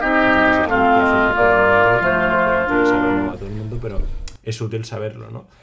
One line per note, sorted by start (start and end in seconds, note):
0.00 0.65 C4
0.00 0.67 D#4
0.00 0.67 G4
0.00 0.67 D#5
0.65 1.32 A3
0.65 1.32 C4
0.65 3.36 F4
0.65 1.00 F5
1.00 1.33 D#5
1.32 1.99 A#3
1.32 2.00 A#3
1.32 2.03 D5
2.00 2.66 F3
2.00 2.66 A3
2.00 2.68 C5
2.66 3.36 A#2
2.66 3.33 D4
2.66 3.34 A#4